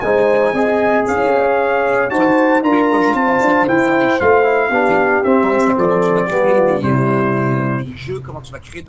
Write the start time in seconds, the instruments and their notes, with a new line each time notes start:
0.00 tuba G#3, trombone D#4, horn C5, trumpet G#5
0.53 tuba C4, trombone G#4, horn D#5
1.07 tuba C#4, horn C#5, trumpet F5
2.09 tuba D#4, trombone F#4, horn C5, trumpet A5
2.62 tuba D4, trombone F4, horn A#4, trumpet A#5
3.14 tuba C4, horn C5, trumpet A5
3.41 tuba D4
3.67 trombone E4, tuba E4, trumpet G5
4.19 tuba A3, trombone F4, trumpet F5
4.43 trombone E4
4.69 tuba B3, trombone D4, horn G4
5.23 tuba C4, trombone C4, trumpet E5
5.76 tuba F3, horn A4, trumpet D5
6.27 tuba G3, trombone B3, horn G4
6.56 horn F4
6.80 tuba C3, trombone G3, horn E4, trumpet C5